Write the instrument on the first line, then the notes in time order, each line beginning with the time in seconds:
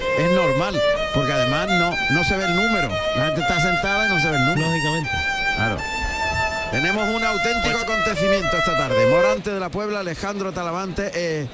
violin
0.00 C5
0.73 D5
0.96 D#5
1.67 F5
1.90 G5
2.40 F5
2.89 D#5
3.39 F5
3.84 G5
4.32 F5
4.56 A#5
5.03 G5
5.78 A5
6.72 G5
6.97 F5
7.88 E5
8.15 D5
8.41 E5
8.88 C5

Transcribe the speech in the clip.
Es normal, porque además no, no se ve el número. La gente está sentada y no se ve el número. Lógicamente. Claro. Tenemos un auténtico Pues- acontecimiento esta tarde. Morante de la Puebla, Alejandro Talavante, eh,